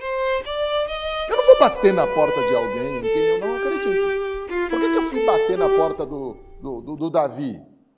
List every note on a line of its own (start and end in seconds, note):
0.00 0.43 C5
0.45 0.87 D5
0.87 1.30 D#5
1.32 1.74 D5
1.74 3.02 B4
3.02 3.41 A4
3.41 4.48 G4
4.49 4.69 F4
4.69 5.12 E4
5.14 5.55 A4
5.55 5.97 G4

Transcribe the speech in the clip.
Eu não vou bater na porta de alguém em quem eu não acredito. Por que, que eu fui bater na porta do, do, do, do Davi?